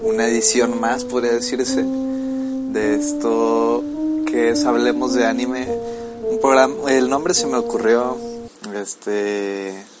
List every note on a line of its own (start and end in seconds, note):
0.00 0.56 A3
0.56 1.66 B3
1.66 2.79 C4
2.81 3.93 D4
3.93 4.49 D#4
4.50 5.06 D4
5.06 5.63 C4
5.66 6.20 A#3
6.20 7.33 A3
7.36 8.48 A#3